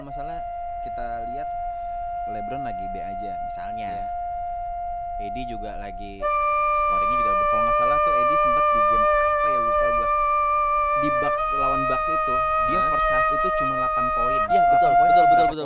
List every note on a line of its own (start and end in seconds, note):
0.00 6.21 F5
6.21 11.37 D5
11.37 14.47 D#5
14.47 15.51 F5